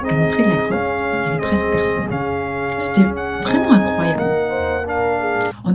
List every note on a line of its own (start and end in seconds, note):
0.00 0.69 C4
0.00 0.70 D#4
0.00 4.16 G#4
0.00 0.71 D#5
0.70 1.38 C#4
0.70 1.40 C#4
0.70 1.39 F5
1.38 2.09 G#3
1.38 2.07 C4
1.38 2.07 D#5
2.08 2.77 C#3
2.08 3.45 C#4
2.08 3.14 F5
2.77 3.44 C#4
3.16 3.47 F#5
3.44 4.12 C4
3.44 4.83 D#4
3.44 4.16 G#5
4.15 5.51 A#3
4.15 4.49 A#4
4.15 4.86 F#5
4.49 4.83 C5
4.85 5.51 D4
4.85 5.20 A#4
4.85 5.51 F5
5.20 5.51 G#4